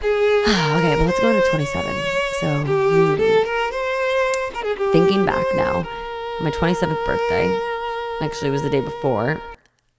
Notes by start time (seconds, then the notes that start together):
0.02 G#4
0.55 A#4
1.07 C5
1.58 C#5
2.66 G4
3.18 A4
3.44 A#4
3.71 C5
4.53 A#4
4.63 G#4
4.77 G4
5.30 C5
5.83 A#4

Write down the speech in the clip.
okay, but let's go into 27. So, hmm, thinking back now, on my 27th birthday, actually, it was the day before.